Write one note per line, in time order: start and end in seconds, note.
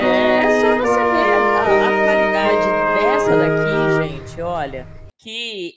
0.00 0.81 B3
0.00 0.82 D#4
0.00 0.41 F#4
0.00 0.81 D#5
0.41 0.81 G#4
0.82 1.21 A#3
0.82 1.64 F4
0.82 2.85 A#4
0.82 1.64 D5
1.21 1.62 G#3
1.64 2.42 G3
1.64 4.08 D#4
1.64 2.44 D#5
2.42 3.23 G#3
2.42 3.25 C5
2.85 3.66 G#4
3.26 4.08 D#3
3.26 4.07 A#4
3.69 4.10 G4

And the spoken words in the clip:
É, é só você ver a, a- a qualidade dessa daqui, gente. Olha, que